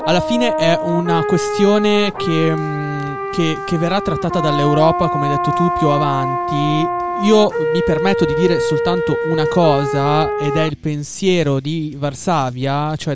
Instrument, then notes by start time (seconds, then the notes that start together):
trombone
0.00 D#4
1.05 G#4
2.17 G4
4.29 F4
7.51 A#4
9.61 G#4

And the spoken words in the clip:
Alla fine è una questione che, mh, che, che verrà trattata dall'Europa, come hai detto tu, più avanti. Io mi permetto di dire soltanto una cosa ed è il pensiero di Varsavia, cioè